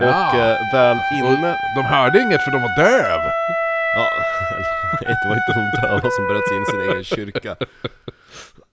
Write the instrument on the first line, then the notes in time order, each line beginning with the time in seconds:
trumpet
0.00 G5
2.02 F#5
3.02 E5
5.05 F#5
6.02 B4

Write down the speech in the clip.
Ja. eh, väl inne... Och de hörde inget för de var döv! Ja, eller nej, det var inte de döva som bröt sig in i sin egen kyrka.